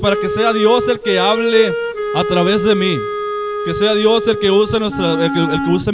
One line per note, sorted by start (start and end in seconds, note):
0.00 0.97 G#4
1.02 1.94 A#4
1.94 4.84 G#4
4.87 5.83 C#4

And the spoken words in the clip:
para que sea Dios el que hable a través de mí, que sea Dios el que use nuestra, el que, use